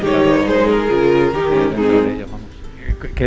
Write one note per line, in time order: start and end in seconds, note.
0.00 0.45 D#3
0.00 0.88 D#4
0.00 0.44 G4
0.00 0.47 C#5
0.45 0.88 G#3
0.45 1.33 G#4
0.45 0.68 C5
0.68 1.75 A#4
0.88 1.33 C#3
0.88 1.32 F4
1.33 1.75 D#3
1.33 1.51 D#4
1.33 1.75 G4
1.51 1.73 C#4
1.75 2.19 G#2
1.75 2.21 C4
1.75 2.18 D#4
1.75 2.19 G#4